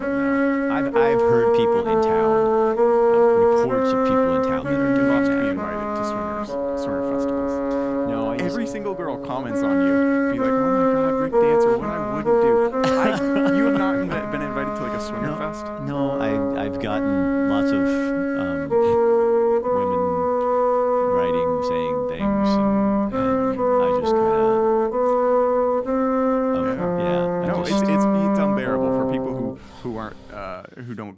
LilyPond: \new Staff \with { instrumentName = "bassoon" } { \time 4/4 \tempo 4 = 65 cis'4 ais4 a4 ais4 | c'4 cis'4 gis4 cis4~ | cis2~ cis16 cis'4 c'8.~ | c'16 ais8 gis8 ais8 c'8 cis'4 gis8.~ |
gis4~ gis16 cis4 cis'4.~ cis'16~ | cis'16 ais4 b2~ b8. | g4 c'8 b8 a4 b4 | c'4 f4 g4 c4 | }